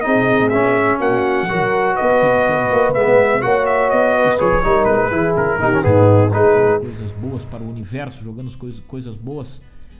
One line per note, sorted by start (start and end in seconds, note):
0.00 0.51 C4
0.00 0.51 D#4
0.00 0.98 G#4
0.00 0.48 D#5
0.49 0.99 C#4
0.49 1.48 C#4
0.49 0.97 E5
0.98 1.48 A#3
0.98 1.47 F#4
0.98 1.95 F#5
1.48 1.97 F#3
1.48 2.94 F#4
1.48 1.94 A#4
1.94 3.39 B4
1.94 2.92 D#5
2.01 2.72 B3
2.72 2.94 A#3
2.94 3.43 G#3
2.94 3.41 B3
2.94 3.41 E5
3.41 3.92 A#3
3.41 4.37 F#4
3.41 4.16 C#5
3.41 3.65 F#5
3.66 3.90 E5
3.90 4.40 B3
3.90 4.38 D#5
4.16 4.64 B4
4.38 4.64 F3
4.38 4.62 G#4
4.38 4.84 C#5
4.63 4.88 G3
4.63 5.11 D#4
4.63 5.09 A#4
4.84 5.11 G#3
4.84 5.32 B4
5.09 5.35 E3
5.09 5.59 E4
5.09 5.58 G#4
5.36 5.58 C#3
5.36 5.83 A#4
5.58 5.83 D#3
5.58 5.71 D#4
5.58 5.85 G4
5.73 5.81 C#4
5.81 6.32 G#2
5.81 6.29 B3
5.81 6.34 D#4
5.81 6.31 G#4
6.32 6.82 G#3
6.32 6.81 D#4
6.32 6.83 G#4
6.32 6.81 B4